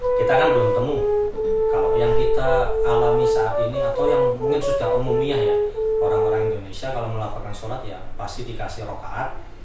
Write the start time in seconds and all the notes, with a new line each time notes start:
0.00 B4
0.88 G#4
1.34 A4
2.43 B4
2.66 A4
3.49 D5
3.72 C#5
3.94 B4
4.40 A4
4.60 C#5
4.81 B4
5.06 A4
5.28 G#4
5.74 A4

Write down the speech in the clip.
kita kan belum temu. Kalau yang kita alami saat ini atau yang mungkin sudah umumiyah ya orang-orang Indonesia kalau melakukan sholat ya pasti dikasih rokaat